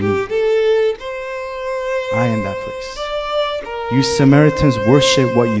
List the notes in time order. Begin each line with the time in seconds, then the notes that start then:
0.00 G4
0.29 A4
0.99 C5
2.96 D5
3.64 A#4
4.29 C5